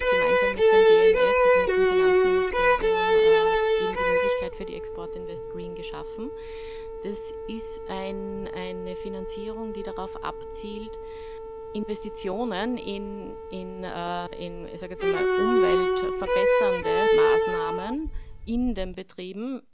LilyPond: \new Staff \with { instrumentName = "violin" } { \time 4/4 \tempo 4 = 107 b'4 a'4 b'4 fis'4~ | fis'8 b'8 a'2 b'4 | a'1~ | a'1~ |
a'1~ | a'1~ | a'2~ a'8. g'16 fis'4~ | fis'4 b'4 a'2 | }